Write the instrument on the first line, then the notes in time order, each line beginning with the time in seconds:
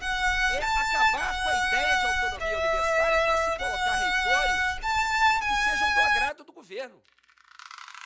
violin
0.00 F#5
0.61 A5
1.17 F#5
2.40 E5
3.58 F#5
4.82 A5
5.41 G#5